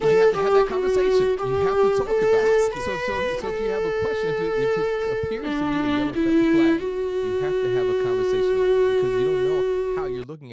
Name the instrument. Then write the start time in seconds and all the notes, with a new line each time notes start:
viola
0.01 A4
0.34 G4
0.69 F#4
1.38 G4
2.06 A4
2.71 B4
3.42 A4
5.43 D4
6.15 E4
6.79 F#4